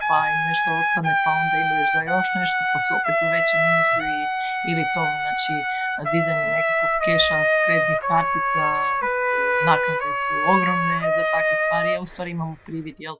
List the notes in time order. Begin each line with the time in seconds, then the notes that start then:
0.00 G#5
1.03 G5
2.06 F#5
3.04 E5
4.00 F#5
6.04 E5
7.00 D#5
8.02 C#5
9.01 B4
10.00 C#5
11.00 D#5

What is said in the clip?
pa im nešto ostane, pa onda imaju još za još nešto, pa su opet u većem minusu i, ili to, znači, dizanje nekakvog keša s kreditnih kartica, naknade su ogromne za takve stvari, a u stvari imamo privid jel,